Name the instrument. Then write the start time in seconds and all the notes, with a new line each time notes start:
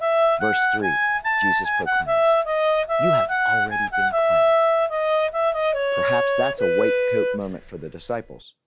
clarinet
0.00 E5
0.39 F#5
0.80 G#5
1.23 A5
1.63 G#5
1.84 F#5
2.05 E5
2.45 D#5
2.87 E5
3.28 F#5
3.69 G#5
3.91 F#5
4.11 E5
4.89 D#5
5.32 E5
5.53 D#5
5.73 C#5
6.58 B4